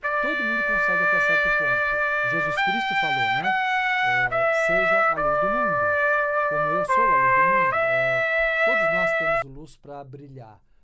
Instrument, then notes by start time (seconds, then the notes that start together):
trumpet
0.03 D5
2.56 G5
3.43 F#5
4.31 E5
5.17 D5
6.88 C5
7.71 E5